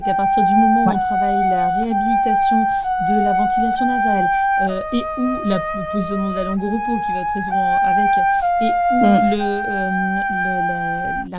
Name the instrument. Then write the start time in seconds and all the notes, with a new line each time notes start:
flute
0.00 G5
0.91 F#5
1.89 G5
2.82 F#5
3.76 G5
4.68 D#5
6.56 G#5
7.50 G5
8.41 F5
9.38 G5